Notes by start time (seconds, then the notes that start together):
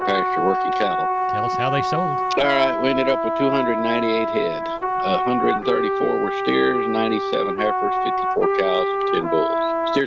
0.00 F#4
2.41 E4
4.81 F#4
5.61 G4
7.57 F#4
8.41 G4
9.23 E4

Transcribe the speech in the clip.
pasture working cattle. Tell us how they sold. All right, we ended up with 298 head. 134 were steers, 97 heifers, 54 cows, and 10 bulls. Steer